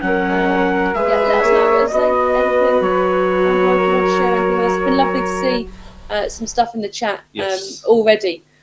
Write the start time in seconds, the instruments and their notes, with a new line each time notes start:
0.00 bassoon F#3, viola C#4, flute A#4, trumpet F#5
0.94 bassoon G#3, viola G#4, flute B4, trumpet E5
1.41 bassoon A#3, flute C#5
1.87 bassoon B3, viola F#4, flute D#5, trumpet D#5
2.38 flute B4
2.80 bassoon F#3, trumpet C#5
3.76 flute A#4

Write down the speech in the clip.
Um, yeah, let us know as they anything down below if you want to share anything with us. It's been lovely to see uh, some stuff in the chat um, already.